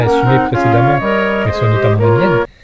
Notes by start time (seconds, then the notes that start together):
0.00 A#3 C#4 A#4 F#5
0.24 C4 D#4
0.50 C#4 F4 G#4 F5
0.75 C#5
0.99 G3 A#4 D#5
1.47 G#3 G#4 C5
1.72 G4
1.97 A#3 F4 A#4 C#5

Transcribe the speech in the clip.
assumé précédemment qu'elle soit notamment la mienne,